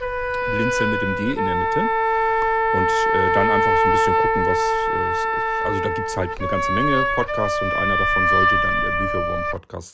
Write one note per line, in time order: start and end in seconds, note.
0.00 1.36 B4
1.36 6.36 A4
6.39 7.26 C#5
7.26 9.54 D5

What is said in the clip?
Blinzeln mit dem D in der Mitte. Und äh, dann einfach so ein bisschen gucken, was, äh, also da gibt's halt eine ganze Menge Podcasts und einer davon sollte dann der Bücherwurm-Podcast